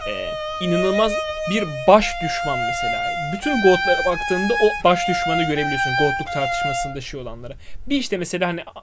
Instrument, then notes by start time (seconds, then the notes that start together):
violin
0.00 D#5
2.00 F5
3.41 G5
4.11 G#5
4.85 F5
5.55 G5
6.26 F5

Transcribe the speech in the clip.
Ee, inanılmaz bir baş düşman mesela. Bütün GOAT'lara baktığında o baş düşmanı görebiliyorsun. GOAT'luk tartışmasında şey olanlara. Bir işte mesela hani